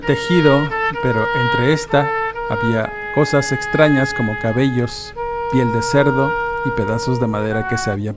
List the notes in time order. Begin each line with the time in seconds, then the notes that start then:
0.02 A#4
0.69 A4
0.93 A#4
1.89 A4
2.34 A#4
2.82 G#4
5.15 A#4
7.49 F#4